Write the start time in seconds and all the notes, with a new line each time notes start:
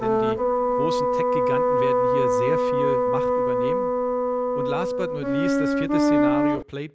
0.00 A3
0.36 B3
5.19 C#4
5.87 D4